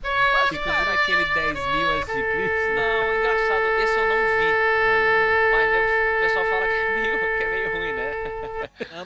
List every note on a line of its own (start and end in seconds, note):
0.03 0.52 C#5
0.52 1.54 D5
1.54 2.05 C#5
2.07 8.66 A4